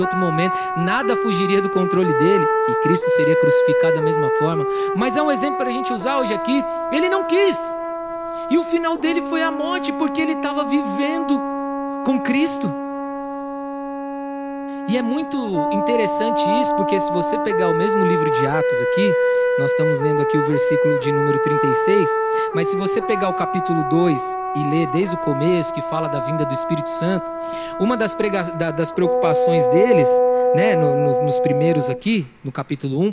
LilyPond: \new Staff \with { instrumentName = "trombone" } { \time 4/4 \tempo 4 = 60 fis'4 g'4 a'4 b'4 | a'8 g'8 fis'4 e'2~ | e'4 cis'2.~ | cis'2.~ cis'8 d'8~ |
d'4. a'4 b'4. | a'8 b'8 a'4. g'8 fis'4~ | fis'4 e'2.~ | e'4 b2. | }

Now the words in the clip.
outro momento, nada fugiria do controle dele e Cristo seria crucificado da mesma forma. Mas é um exemplo para a gente usar hoje aqui, ele não quis. E o final dele foi a morte, porque ele estava vivendo com Cristo. E é muito interessante isso, porque se você pegar o mesmo livro de Atos aqui, nós estamos lendo aqui o versículo de número 36, mas se você pegar o capítulo 2 e ler desde o começo, que fala da vinda do Espírito Santo, uma das, prega... das preocupações deles, né, nos, nos primeiros aqui, no capítulo 1,